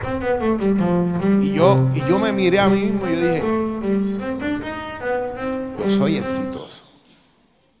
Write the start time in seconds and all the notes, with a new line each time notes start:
0.03 C4
0.21 B3
0.41 A3
0.59 G3
0.79 F3
1.20 G3
1.59 C3
1.99 C4
2.61 G3
3.01 C4
3.19 B3
3.42 A3
3.81 G3
4.19 C4
4.41 D4
4.62 D#4
5.01 B3
5.35 C4
5.81 G3
6.20 C4